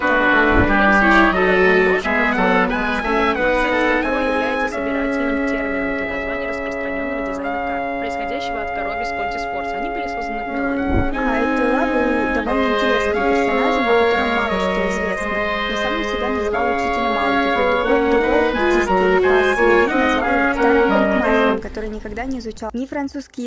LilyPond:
<<
  \new Staff \with { instrumentName = "trumpet" } { \time 4/4 \tempo 4 = 89 b'4. cis''8 dis''4 e''8 fis''8 | gis''4 fis''4 gis''4 e''4~ | e''2. f''4~ | f''1 |
fis''8 gis''2 dis''4 f''8~ | f''4. dis''2~ dis''8~ | dis''8 f''2 fis''4 gis''8 | ais''8 gis''4 fis''8 f''8 fis''8 dis''4 | }
  \new Staff \with { instrumentName = "oboe" } { \time 4/4 fis'4 g'4 a'4 gis'8 a'8 | b'8 e''8 b'8 a'8 gis'2~ | gis'1~ | gis'1~ |
gis'2~ gis'8 c''4 cis''8~ | cis''2~ cis''8 c''4.~ | c''8 cis''2~ cis''8 b'4 | ais'8 c''8 cis''8 dis''8 gis'8 ais'4 c''8 | }
  \new Staff \with { instrumentName = "viola" } { \time 4/4 d'4. e'8 fis'4 b4~ | b8 cis'8 dis'2 cis'4~ | cis'1~ | cis'1~ |
cis'8 dis'2 gis'4.~ | gis'8 ais'2 gis'4.~ | gis'2~ gis'8 cis'8 dis'8 f'8 | fis'4 f'8 dis'8 cis'4. c'8 | }
  \new Staff \with { instrumentName = "bassoon" } { \time 4/4 b8 a8 g4 fis4 gis8 fis8 | gis8 a8 b4 c'4 cis'4~ | cis'4 cis2.~ | cis2.~ cis8 cis'8~ |
cis'8 c'2 gis4 cis'8 | c'8 ais8 gis8 fis4 gis4.~ | gis8 cis4 cis'8 b8 ais4 gis8 | fis8 gis8 ais8 c'8 cis'8 ais8 g8 a8 | }
>>